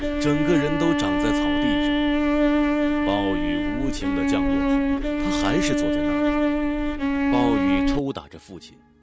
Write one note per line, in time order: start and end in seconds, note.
0.00 4.00 D4
4.01 5.01 C#4
5.02 6.98 D4
6.98 7.98 C#4